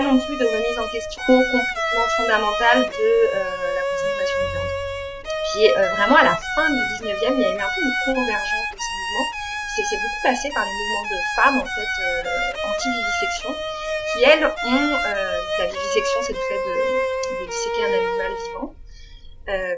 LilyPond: \new Staff \with { instrumentName = "violin" } { \time 4/4 \tempo 4 = 103 dis''2 fis''4 e''4 | dis''4 cis''2.~ | cis''4 dis''4 e''4 fis''4 | dis''4 fis''4 gis''4 ais''4 |
gis''2 ais''4 gis''4 | fis''4 f''8 dis''8 f''4 dis''4~ | dis''4 f''4 dis''4 cis''4 | c''2 ais'2 | }